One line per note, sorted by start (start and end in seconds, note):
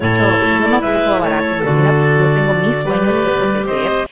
0.00 0.40 A2
0.00 1.61 E4
0.00 0.80 A4
0.00 0.61 C#5
0.42 0.83 A3
0.63 0.81 D5
0.80 1.22 G#3
0.80 1.21 B4
0.80 1.22 E5
1.22 1.62 A3
1.22 2.85 A4
1.22 1.62 C#5
1.62 2.86 D3
1.62 2.85 F#4
1.62 3.67 D5
2.85 3.07 G3
2.85 4.06 G4
2.85 3.66 B4
3.08 3.27 A3
3.27 3.37 B3
3.37 3.65 G3
3.65 4.06 C4
3.65 4.06 C5
3.65 4.06 D#5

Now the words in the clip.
dicho, yo no ocupo a Barack en mi vida porque yo tengo mis sueños que proteger,